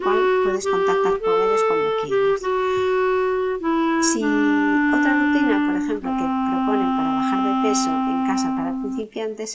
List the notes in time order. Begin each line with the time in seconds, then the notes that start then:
0.00 F#4
0.62 G4
1.20 A4
2.08 G4
2.41 F#4
3.60 E4
4.19 D4
6.02 C4